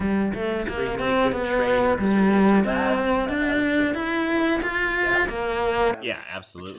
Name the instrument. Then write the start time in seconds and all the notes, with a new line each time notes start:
cello
0.00 G3
0.34 A3
0.68 A#3
0.99 C4
1.32 B3
1.98 G3
2.64 C4
3.28 D4
3.94 E4
4.62 F4
5.29 A#3